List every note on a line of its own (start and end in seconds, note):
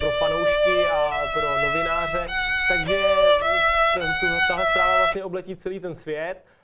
0.00 1.11 D5
1.11 2.25 E5
2.28 2.85 F#5
2.86 3.41 D5
3.41 3.98 E5
4.00 4.57 F#5
4.57 5.14 E5